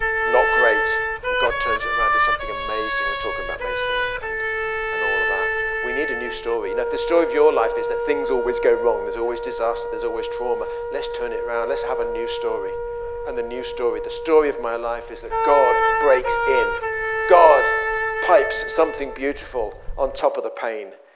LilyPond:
\new Staff \with { instrumentName = "oboe" } { \time 4/4 \tempo 4 = 100 a'2 b'8 cis''8 d''4 | cis''2 b'4 a'4~ | a'2. ais'4~ | ais'1~ |
ais'1~ | ais'1~ | ais'4. a'4. ais'4 | a'1 | }